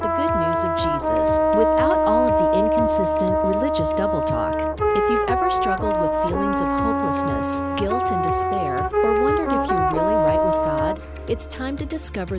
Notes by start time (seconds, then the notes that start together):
0.00 E4
1.01 D#4
4.79 G#4
5.28 F#4
5.80 D#4
6.33 C#4
7.88 F#4
8.92 G#4
9.44 C#4
9.67 F#4
9.95 D#4